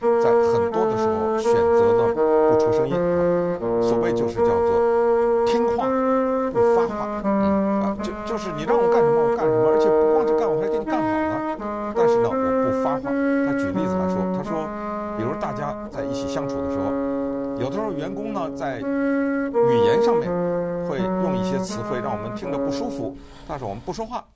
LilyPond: \new Staff \with { instrumentName = "bassoon" } { \time 4/4 \tempo 4 = 83 ais4 a4 ais4 dis4 | f4 ais,4 ais2 | c'4 ais8 gis8 g4 gis4 | ais4 dis2 dis'4 |
gis8 ais8 c'4 cis'4 fis4 | gis2 cis2~ | cis2 cis'4 ais4 | f4 fis4 gis4 cis4 | }